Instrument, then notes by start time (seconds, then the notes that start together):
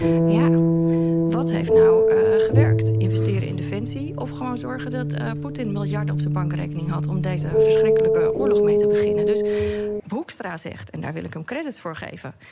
tuba
0.00 E3
1.67 A3
2.52 A2
3.35 D3
7.51 A3
8.37 G#3